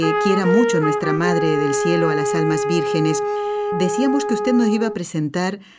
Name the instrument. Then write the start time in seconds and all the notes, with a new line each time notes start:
trombone
0.01 G#4
0.43 A#4
0.81 G#4
1.02 G4
1.21 G#4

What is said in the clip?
que quiera mucho nuestra Madre del Cielo a las almas vírgenes. Decíamos que usted nos iba a presentar